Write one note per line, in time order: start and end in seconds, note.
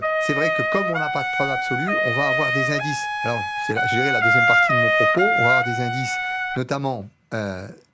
0.01 0.94 D#5
0.94 1.87 F#5
1.87 2.79 D#5
2.79 3.73 G#5
3.75 4.22 F#5
4.22 4.69 F5
4.69 5.16 D#5
5.18 5.63 F5
5.63 6.57 F#5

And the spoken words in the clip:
C'est vrai que comme on n'a pas de preuves absolues, on va avoir des indices. Alors c'est je dirais la deuxième partie de mon propos. On va avoir des indices, notamment euh,